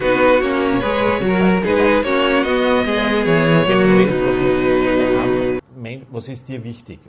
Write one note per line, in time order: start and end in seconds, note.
0.00 0.41 B3
0.00 0.41 D#4
0.00 0.80 F#4
0.00 0.41 B4
0.41 0.82 A#3
0.41 0.82 C#4
0.41 1.63 C#5
0.80 1.21 G#3
0.80 1.20 G#4
0.80 1.20 B4
1.20 1.62 F#3
1.20 1.61 F#4
1.27 1.63 A#4
1.63 2.03 G#3
1.63 2.03 D#4
1.63 2.04 G#4
1.63 2.03 B4
2.03 2.44 A#3
2.03 2.45 C#4
2.03 2.85 F#4
2.03 2.43 C#5
2.43 2.84 B3
2.43 3.67 B3
2.43 3.24 D#5
2.85 3.26 G#3
2.85 3.66 G#4
3.25 3.66 E3
3.25 3.86 C#5
3.66 4.07 F#3
3.66 4.08 A#3
3.66 4.08 F#4
3.87 5.59 B4
4.08 5.59 B2
4.08 5.59 F#3
4.08 5.59 D#4